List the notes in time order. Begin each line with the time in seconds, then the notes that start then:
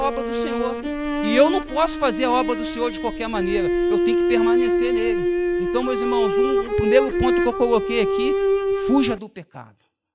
0.00 A#3
0.83 D4
1.67 D#4
3.33 F4
5.82 G4
6.67 G#4
7.11 F4
7.49 G4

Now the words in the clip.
obra do Senhor. E eu não posso fazer a obra do Senhor de qualquer maneira, eu tenho que permanecer nele. Então, meus irmãos, um, um primeiro ponto que eu coloquei aqui: fuja do pecado.